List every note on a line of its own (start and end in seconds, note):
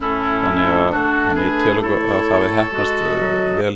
0.00 0.90 A2
0.00 0.89 C#4
0.00 0.91 E4
0.00 1.35 A4
0.89 2.71 A3
0.89 1.79 D4
0.89 1.35 F#4
1.35 1.80 G#4
1.35 1.81 B4
1.79 2.70 E4
1.79 3.61 A4
1.79 2.74 C#5
2.71 3.16 G#3
2.71 3.61 F#4
2.71 3.61 D#5
3.20 3.61 F#3